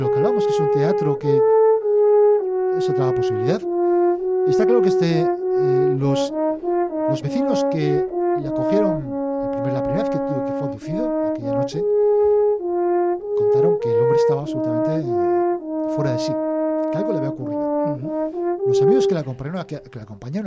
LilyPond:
\new Staff \with { instrumentName = "horn" } { \time 4/4 \tempo 4 = 100 gis'2 a'4 gis'4 | fis'2 f'4 fis'4~ | fis'8 f'8 fis'4 cis'8 dis'8 f'8 dis'8 | cis'4 fis'8 f'8 dis'4 cis'4~ |
cis'2 dis'4 cis'8 gis'8~ | gis'4 f'4 gis'4 ais'4 | dis'4 f'4 dis'2~ | dis'4 d'4 dis'8 f'8 g'4 | }